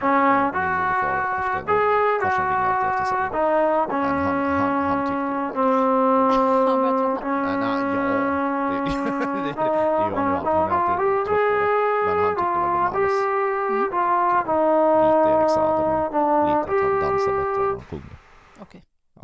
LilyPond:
\new Staff \with { instrumentName = "trombone" } { \time 4/4 \tempo 4 = 108 cis'4 fis'2 gis'4 | fis'2 dis'4 cis'4~ | cis'2 c'2~ | c'4 cis'2.~ |
cis'4~ cis'16 dis'4 cis'8 dis'8 f'8 g'16~ | g'16 gis'2 f'4 g'8.~ | g'4 f'4 dis'2~ | dis'4 d'4 g'2 | }